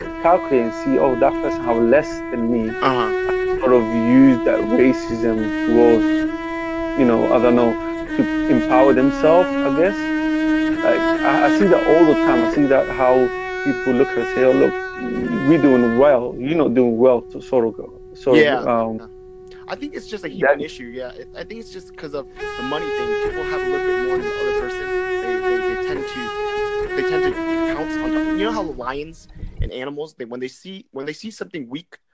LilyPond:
\new Staff \with { instrumentName = "cello" } { \time 4/4 \tempo 4 = 67 e'2. fis'4 | e'2 dis'4 e'4~ | e'4 dis'4 cis'4 dis'4 | e'8 dis'8 e'4 fis'2~ |
fis'4 f'4 fis'2~ | fis'1~ | fis'4 gis'4 fis'4 gis'8 fis'8~ | fis'4 gis'4 fis'8 e'8 dis'4 | }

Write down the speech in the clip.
calculate and see oh that person have less than me Uh huh. I sort of use that racism towards you know I don't know to empower themselves I guess like I, I see that all the time I see that how people look and say oh look we're doing well you're not doing well to sort of go sort Yeah. um I think it's just a human that issue. Yeah, I think it's just because of the money thing. People have a little bit more than the other person. They they they tend to they tend to pounce on top. You know how lions and animals they when they see when they see something weak